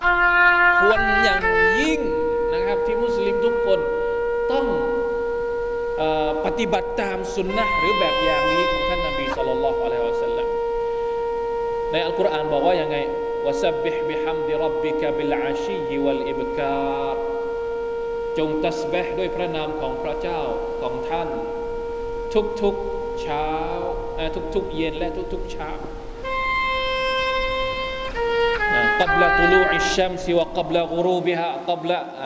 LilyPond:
\new Staff \with { instrumentName = "oboe" } { \time 4/4 \tempo 4 = 64 f'4 g'8 a'8 ais'2~ | ais'1 | c''2 ais'2~ | ais'1~ |
ais'1~ | ais'1~ | ais'1 | c''2 ais'8 gis'8 g'4 | }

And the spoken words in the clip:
ควรอย่างยิ่งนะครับ ที่มุสลิมทุกคนต้องปฏิบัติตามสุนนะหรือแบบอย่างนี้ของท่านนบีสุลต่านละฮ์อะลัยฮิวะสัลลัมในอัลกุรอานบอกว่ายังไงวสับบิฮบิฮัมดิรับบิกะบิลอาชียวัลอิบกาดจงตัสบห์ด้วยพระนามของพระเจ้าของท่านทุกๆเช้าทุกๆเย็นและทุกๆเช้า قبل طلوع الشمس وقبل غروبها قبل